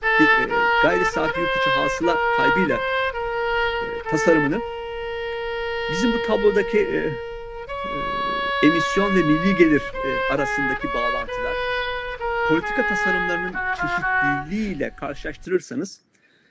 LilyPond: \new Staff \with { instrumentName = "oboe" } { \time 4/4 \tempo 4 = 133 a'4 ais'4 a'8 ais'8 c''4~ | c''8 ais'4. c''4 ais'4~ | ais'4 a'4 ais'2~ | ais'1~ |
ais'4 cis''2.~ | cis''2 c''4 gis'4 | cis''4 b'2 ais'4 | gis'2 fis'8 f'8 fis'4 | }